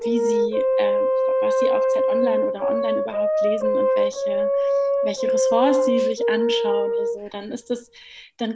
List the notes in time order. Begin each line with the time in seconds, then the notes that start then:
0.00 A#4
0.51 C5
2.58 C#5
3.10 D#5
3.61 C5
4.12 C#5
5.16 C5
6.17 A#4